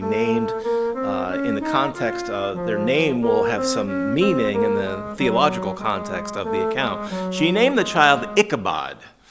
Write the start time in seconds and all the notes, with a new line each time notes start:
0.00 A3
0.63 A#3
0.93 C4
1.28 C#4
1.60 D#4
1.94 F4
2.53 F3
3.21 A#3
3.55 C4
3.85 C#4
4.19 C4
4.53 A#3
4.83 G#3
5.18 F#3
5.78 G#3
6.43 A3
6.77 G#3
7.10 F#3
7.75 G#3